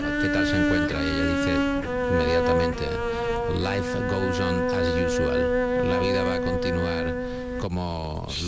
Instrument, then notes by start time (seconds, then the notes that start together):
cello
0.00 D4
0.92 C#4
1.84 B3
2.73 A#3
3.61 B3